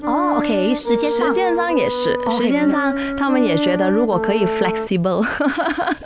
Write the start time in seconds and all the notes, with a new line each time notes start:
0.00 D4
0.84 A#3
1.65 B3
2.47 C#4
3.26 D4
4.10 A3